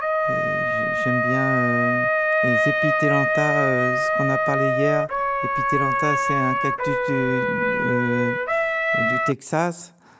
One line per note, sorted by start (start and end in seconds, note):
0.00 5.07 D#5
5.09 6.78 C#5
6.78 8.47 B4
8.47 9.31 E5